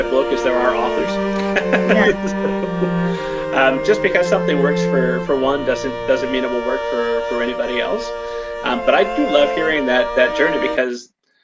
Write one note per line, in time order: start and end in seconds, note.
0.00 0.52 A#3
0.00 1.05 F4
0.00 1.57 A#4
0.00 3.16 D5
0.52 1.04 A3
1.05 1.57 G3
1.05 1.57 G4
1.57 2.10 F#3
1.57 2.09 A4
1.57 2.12 C5
2.12 2.64 G3
2.12 4.20 G4
2.12 4.22 A#4
2.64 3.16 F3
3.16 4.23 D#3
3.16 5.26 C5
4.20 5.27 F3
4.20 10.25 F4
4.20 5.27 A4
5.26 6.32 A#2
5.26 8.69 A#4
5.26 8.68 D5
6.32 8.66 A#3
8.66 9.71 A3
8.66 9.72 C5
8.66 9.74 F5
9.72 10.77 A#3
9.72 10.77 A#4
9.72 10.77 D5
10.26 10.77 D#4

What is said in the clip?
a book as there are authors. Yeah. so, um, just because something works for, for one doesn't doesn't mean it will work for, for anybody else. Um, but I do love hearing that that journey because